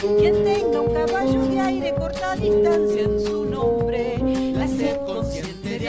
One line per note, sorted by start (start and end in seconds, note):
0.01 0.60 G#3
0.60 1.20 A#3
1.20 1.78 C4
1.78 2.38 C#4
2.39 3.58 G#3
3.58 4.18 A#3
4.19 4.79 C4
4.81 5.41 C#4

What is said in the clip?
Quien tenga un caballo de aire corta distancia en su nombre, la sed consciente de